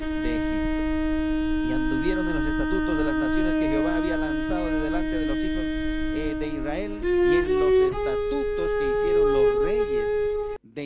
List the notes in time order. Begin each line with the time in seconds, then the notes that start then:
0.00 D#4
7.02 F4
7.46 F#4
7.92 G#4